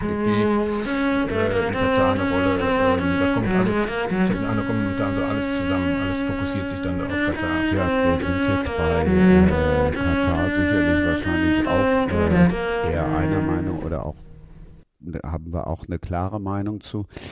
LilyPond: \new Staff \with { instrumentName = "cello" } { \time 4/4 \tempo 4 = 139 gis2 cis'4 a8 ais8 | c'4 cis'4 c'4 cis'4 | fis8 gis8 ais8 fis8 cis'2~ | cis'1~ |
cis'8 d'8 dis'4 c'4 cis'4 | ais4 fis4 b4 cis'4 | d'2 dis'4 c'4 | gis8 f8 ais4 dis2 | }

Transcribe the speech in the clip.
pp. Äh, in Katar eine Rolle. Ähm, da kommt alles, ich habe den Eindruck, kommt momentan so alles zusammen, alles fokussiert sich dann da auf Katar. Ja, wir sind jetzt bei äh, Katar sicherlich wahrscheinlich auch äh, eher einer Meinung oder auch haben wir auch eine klare Meinung zu.